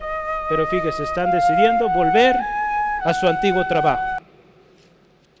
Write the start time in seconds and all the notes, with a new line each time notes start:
0.00 D#5
1.21 F5
1.81 F#5
2.39 G#5
2.99 F#5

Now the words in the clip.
pero fíjese, están decidiendo volver a su antiguo trabajo.